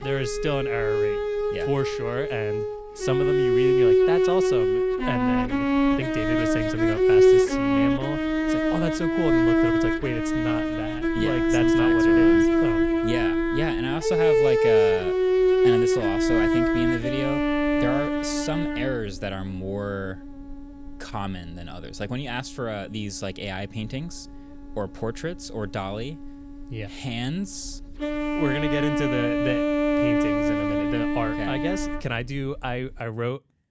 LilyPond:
\new Staff \with { instrumentName = "viola" } { \time 4/4 \tempo 4 = 60 gis'2. fis'4~ | fis'4 b8 cis'8 dis'8. e'16 fis'8 cis'8 | dis'4 e'4 dis'4 e'4~ | e'2 a'4 fis'4 |
e'4 d'2 cis'4~ | cis'1~ | cis'1 | d'1 | }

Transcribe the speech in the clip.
There is still an error rate Yeah. for sure. And some of them you read and you're like, that's awesome. And then I think David was saying something about fastest sea mammal. It's like, oh, that's so cool. And then looked it up. It's like, wait, it's not that. Yeah, like that's not what it are is. Oh. Yeah, yeah, and I also have like a, and this will also I think be in the video. There are some errors that are more common than others. Like when you ask for uh, these like AI paintings or portraits or DALL-E Yeah. hands. we're gonna get into the the paintings in a minute the art Okay. i guess can i do i i wrote